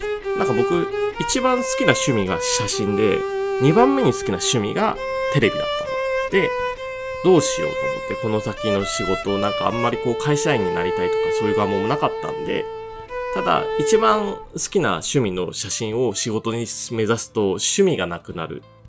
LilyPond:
\new Staff \with { instrumentName = "violin" } { \time 4/4 \tempo 4 = 133 gis'8 g'4. gis'8 ais'8 c''4~ | c''4 b'4 g'2~ | g'2. c''4 | d''4 c''4 b'4 c''4~ |
c''2. d''8 e''8~ | e''8 d''4 cis''8 a'2~ | a'1~ | a'4 b'4 a'2 | }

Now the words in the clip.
なんか僕、一番好きな趣味が写真で、二番目に好きな趣味がテレビだったの。で、どうしようと思って、この先の仕事をなんかあんまりこう会社員になりたいとかそういう願望もなかったんで、ただ一番好きな趣味の写真を仕事に目指すと趣味がなくなる。